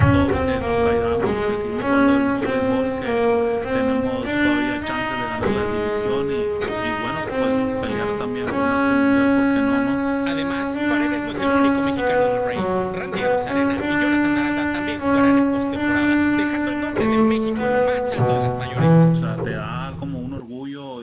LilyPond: \new Staff \with { instrumentName = "double bass" } { \time 4/4 \tempo 4 = 99 cis'8 c'8 ais4 gis4 cis'4 | c'4 ais4 c'4 d'4 | dis'4 gis2 dis'4 | c'4 gis4 cis'2~ |
cis'4.~ cis'16 d'4 cis'4 b16~ | b8. fis4 b8 cis'8 d'4~ d'16~ | d'8. cis'4~ cis'16 d'2 | a4 b4 b,4 e4 | }